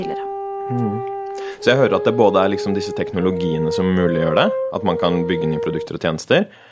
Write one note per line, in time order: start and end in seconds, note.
0.00 1.58 G4
1.58 3.16 G#4
3.18 3.95 A#4
3.95 4.74 C5
4.74 5.90 A#4